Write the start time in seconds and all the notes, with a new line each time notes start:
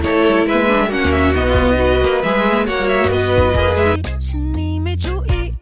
0.00 A3 E4 A4 C#5
0.45 G#3 B4 E5
0.67 D4
0.87 A#3 C#4 F#4 F#5
1.11 E5
1.34 B3 D#5
1.76 F#4 B4
2.01 A#3
2.22 G#3 G#4 E5
2.65 A#3 F#4 C#5 F#5
2.88 E5
3.09 B3 B4 D#5
3.54 A#3 G#4
3.75 G#3 E5